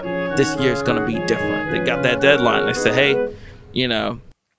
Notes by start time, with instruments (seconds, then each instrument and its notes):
0.00 tuba F3, horn C#4, oboe G#4, clarinet C#5
0.29 tuba D#3, oboe F#4
0.54 tuba C#3, oboe F4, clarinet G#4
0.83 tuba D#3, oboe F#4
1.11 tuba F3, horn G#3, oboe G#4, clarinet C#5
1.39 tuba D#3
1.64 tuba F3, horn C#4, clarinet B4
1.93 tuba C#3, oboe F4
2.18 tuba F#3, oboe F#4, clarinet A#4
2.46 tuba G#3
2.73 tuba B3, horn D#4, clarinet G#4
3.01 tuba G#3, horn B3, clarinet A#4
3.14 clarinet B4